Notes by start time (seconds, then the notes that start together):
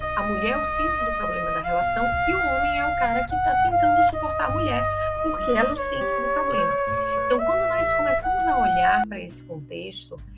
0.00 D#5
1.63 F5
3.29 F#5
3.70 F5
4.11 D#5
5.76 C#5
7.38 E5
8.22 F#5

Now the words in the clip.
a mulher é o centro do problema da relação e o homem é o cara que está tentando suportar a mulher, porque ela é o centro do problema. Então, quando nós começamos a olhar para esse contexto,